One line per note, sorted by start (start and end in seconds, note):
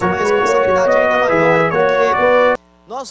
0.00 0.18 F#3
0.00 1.28 F#4
0.00 0.22 A#4
0.00 0.85 C#5
0.18 0.40 G#3
0.18 0.44 B4
0.44 0.65 A#3
0.44 1.07 C#5
0.66 0.85 F#3
0.85 1.28 B3
0.85 1.29 D#5
1.07 1.72 B4
1.28 1.71 E3
1.28 1.71 G#4
1.28 1.70 E5
1.70 2.14 A#3
1.70 2.55 F#4
1.70 2.13 C#5
1.70 2.18 C#5
2.13 2.55 B3
2.13 2.55 B4
2.13 2.55 D5